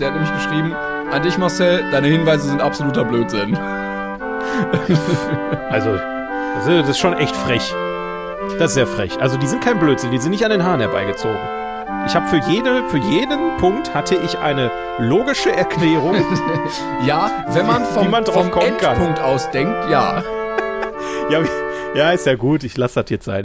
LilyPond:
<<
  \new Staff \with { instrumentName = "flute" } { \time 4/4 \tempo 4 = 86 b'4 a'2 b'4 | a'4 b'4 c''4 d''4 | e''4 g''4 f''8 e''8 d''4~ | d''4 c''2 e''4 |
fis''4 g''4 a''4 g''8 f''8~ | f''2 g''8 a''8 ais''4 | a''8 g''8 f''4 e''4 g''4 | f''4 e''4 d''2 | }
  \new Staff \with { instrumentName = "oboe" } { \time 4/4 g'4 fis'8 g'8 a'4. g'8 | fis'8 a'8 g'4 fis'4 g'4~ | g'2 c''2 | b'4 g'2 c''4~ |
c''4 d''4 c''2~ | c''2. d''4 | e''4 a'8 b'8 cis''2 | d''4 cis''4 a'2 | }
  \new Staff \with { instrumentName = "clarinet" } { \time 4/4 d'1~ | d'2 c'4 d'4 | c'4 d'4 c'4 a'4 | g'8 f'8 e'2 g'4 |
a'4 d'8. f'4~ f'16 e'4 | a'2 g'4 f'4 | e'4 f'8 g'8 a'4 ais'4 | a'4. g'8 fis'2 | }
  \new Staff \with { instrumentName = "bassoon" } { \time 4/4 g4 d8 e8 fis4 g4 | d8 fis8 g4 a4 b4 | c'4 b4 a8 g8 f4 | g4 c2 c'8 b8 |
a4 g4 c'4 c4 | f4 f'4 e'4 d'4 | cis'4 d'4 a4 e4 | f8 g8 a4 d2 | }
>>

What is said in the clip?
Der hat nämlich geschrieben, an dich Marcel, deine Hinweise sind absoluter Blödsinn. Also, das ist, das ist schon echt frech. Das ist sehr frech. Also, die sind kein Blödsinn, die sind nicht an den Haaren herbeigezogen. Ich habe für jede, für jeden Punkt hatte ich eine logische Erklärung. Ja, wenn man vom, wie man vom kann. Endpunkt aus denkt, ja. ja, ja, ist ja gut. Ich lasse das jetzt sein.